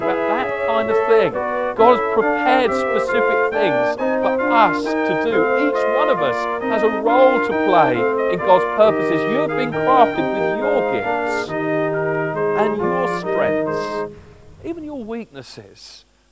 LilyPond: <<
  \new Staff \with { instrumentName = "trumpet" } { \time 4/4 \tempo 4 = 136 e''2. d''4 | e''4 f''4 e''4 f''4 | g''4 gis''8 g''8 f''4 g''4 | f''4 dis''4 d''4 dis''4 |
f''4 g''4 f''8 dis''8 d''4 | dis''4. f''8 g''2 | f''2 dis''4 ais'4 | c''4 d''4 dis''4 c''4 | }
  \new Staff \with { instrumentName = "horn" } { \time 4/4 b'4 cis''2 b'4 | a'4. ais'8 c''2 | d''4 c''4. ais'4. | c''2 ais'4. a'8 |
ais'2 c''4 ais'4~ | ais'2 dis''4 g'4 | c''4 ais'8 gis'8 g'2 | gis'2 ais'4. gis'8 | }
  \new Staff \with { instrumentName = "trombone" } { \time 4/4 gis'2 a'4 fis'4 | e'4 d'4 g'4 f'4 | d'4 dis'4 f'4 dis'4 | c'4 f'2 dis'4 |
f'4 dis'8 d'8 c'4 f'4 | g'4. gis'8 ais'4 dis'4~ | dis'4 d'4 dis'2~ | dis'4 f'4 dis'2 | }
  \new Staff \with { instrumentName = "tuba" } { \time 4/4 e'4 cis'4 a4 b4 | cis'4 d'4 c'8 ais8 a4 | ais4 c'4 d'4 dis'4 | a2 ais4 c'4 |
d'4 dis'4 a4 ais4 | dis2 dis'8 d'8 c'8 ais8 | gis4 ais4 dis2 | gis8 g8 f4 g8 dis8 gis4 | }
>>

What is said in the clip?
about that kind of thing. God has prepared specific things for us to do. Each one of us has a role to play in God's purposes. You have been crafted with your gifts and your strengths, even your weaknesses.